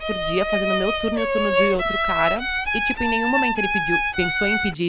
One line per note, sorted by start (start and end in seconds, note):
0.00 1.16 D#5
1.16 1.76 C#5
1.78 2.38 E5
2.39 2.65 F#5
2.65 2.95 G#5
2.96 3.56 A5
3.56 4.13 G#5
4.13 4.72 F#5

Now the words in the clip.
por dia, fazendo meu turno e o turno de outro cara. E, tipo, em nenhum momento ele pediu, pensou em pedir